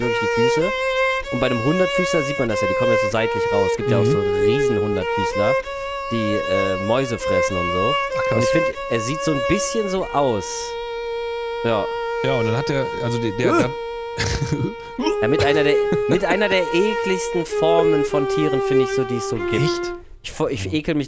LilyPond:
\new Staff \with { instrumentName = "violin" } { \time 4/4 \tempo 4 = 96 ais'4 c''4 cis''2 | c''4 ais'4 gis'2 | ais'8 c''8 cis''2~ cis''8 c''8 | cis''4 c''4 cis''2 |
ais'1~ | ais'1 | gis'2 ais'2 | gis'4 g'2 f'4 | }